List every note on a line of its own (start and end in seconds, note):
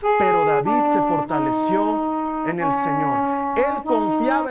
0.02 0.62 G#4
0.62 1.26 D4
1.26 2.54 D#4
2.56 3.83 C#4
3.83 4.47 D#4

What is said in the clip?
pero David se fortaleció en el Señor. Él confiaba